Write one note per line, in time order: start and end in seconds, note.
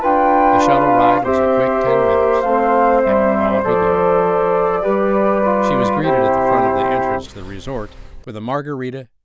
0.00 1.24 D4
0.00 1.22 F4
0.00 1.20 B4
0.00 0.63 G5
0.65 1.25 F5
1.23 1.83 C4
1.23 2.43 G4
1.23 4.83 C5
1.23 2.41 E5
1.85 2.43 A#3
2.41 3.02 A3
2.41 3.64 C4
2.41 3.01 F5
3.02 3.64 G3
3.02 3.62 E5
3.64 4.84 F3
3.64 4.81 A4
3.64 6.02 D5
4.81 6.04 G3
4.81 5.41 G4
4.81 6.02 B4
5.44 6.03 F4
6.02 7.24 C3
6.02 7.23 E4
6.02 7.22 G4
6.02 7.21 C5